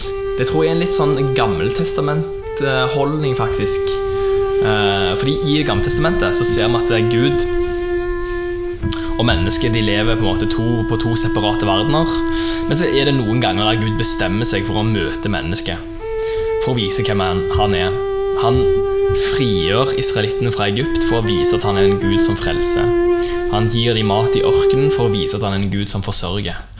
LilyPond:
\new Staff \with { instrumentName = "viola" } { \time 4/4 \tempo 4 = 75 g'2. a'4 | g'2. f'4~ | f'2. e'4~ | e'1~ |
e'1 | a'4 g'2.~ | g'2 e'8 f'8 g'8 e'8 | f'2 g'2 | }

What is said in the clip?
det tror jeg er en litt sånn gammeltestamentholdning, faktisk. Eh, Fordi i Det gamle testamentet så ser vi at Gud og mennesket de lever på en måte to, på to separate verdener. Men så er det noen ganger der Gud bestemmer seg for å møte mennesket. For å vise hvem han- er. Han frigjør israelittene fra Egypt for å vise at han er en Gud som frelser. Han gir dem mat i ørkenen for å vise at han er en Gud som forsørger.